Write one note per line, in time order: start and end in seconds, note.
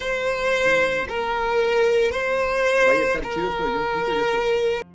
0.00 1.07 C5
1.08 2.11 A#4
2.11 3.19 C5
3.23 4.82 A#4